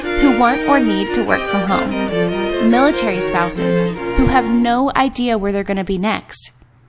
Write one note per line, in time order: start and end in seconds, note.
0.00 0.41 D4
0.00 0.43 F4
0.00 1.27 A#4
0.00 0.43 F5
0.43 1.05 D#4
0.43 1.06 D#4
0.43 0.63 G5
0.63 0.83 D#5
0.84 1.26 A#5
1.06 1.26 D4
1.06 1.26 F4
1.26 1.46 C4
1.26 1.67 G4
1.26 1.46 D#5
1.26 1.67 G5
1.46 1.66 A#3
1.46 1.67 D5
1.67 1.90 A3
1.67 2.09 C4
1.67 1.88 C5
1.67 1.88 F5
1.89 2.11 G3
1.89 2.10 A#4
1.89 2.08 D#5
2.08 2.32 F3
2.08 3.13 F4
2.08 2.30 A4
2.08 2.27 D5
2.27 2.49 G3
2.27 2.50 A#4
2.27 2.69 D#5
2.49 2.70 A3
2.49 2.71 C5
2.69 3.13 A#3
2.69 3.55 A#4
2.69 2.90 C#5
2.91 3.12 C5
3.13 3.54 D#3
3.13 3.33 F#4
3.13 3.55 C#5
3.34 3.54 D#4
3.54 3.94 F3
3.54 3.75 C4
3.54 3.96 A4
3.54 3.93 C5
3.77 3.86 C#4
3.86 3.96 D#4
3.93 4.77 A#2
3.93 4.78 C#4
3.93 4.78 F4
3.93 4.76 A#4